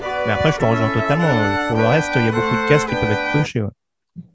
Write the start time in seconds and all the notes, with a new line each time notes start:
0.00 B3 F#4 B4 D5
0.58 C#4 E4 A4 E5
1.16 D4 F#5
1.73 B3 B4 G5
2.30 A3 A4 C5 F#5
2.87 B3 D4 B4 G5